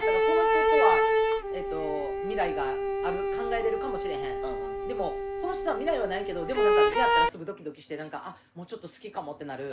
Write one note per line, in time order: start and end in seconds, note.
0.00 1.41 A4
1.41 6.54 G4
6.55 6.92 G#4
6.93 7.29 A#4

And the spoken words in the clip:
だからこの人とは、えっと、未来がある、考えれるかもしれへん。うんうんでも、この人は未来はないけど、でもなんか出会ったらすぐドキドキして、なんか、あ、もうちょっと好きかもってなる。